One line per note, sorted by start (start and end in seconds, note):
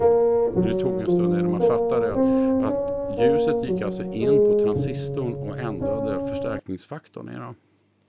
0.00 0.51 A#3
0.55 1.06 F#3
1.06 1.58 F3
1.59 2.12 A#3
2.14 2.66 C4
2.66 3.17 C#4
3.17 3.67 A#3
3.67 4.19 F#3
4.21 4.73 G#3
4.75 5.80 C#3
5.80 6.59 C#4